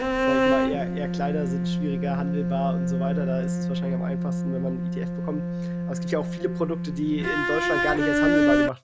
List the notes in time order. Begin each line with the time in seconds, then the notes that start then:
0.00 C4
0.72 F3
7.24 F4
7.97 D4